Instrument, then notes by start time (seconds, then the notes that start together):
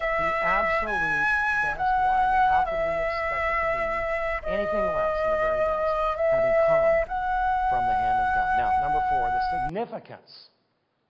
flute
0.00 E5
0.86 G#5
1.77 F#5
2.65 E5
4.42 D#5
6.16 E5
7.07 F#5